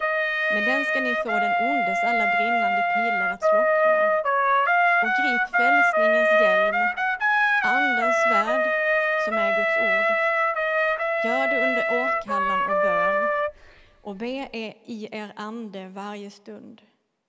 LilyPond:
\new Staff \with { instrumentName = "trumpet" } { \time 4/4 \tempo 4 = 142 dis''2. f''4~ | f''1 | dis''2 cis''4 f''4 | fis''4 f''4 dis''2 |
f''8 fis''8 gis''4 fis''4 e''4 | dis''2 e''2~ | e''4 dis''4 e''2~ | e''4 cis''4 d''2 | }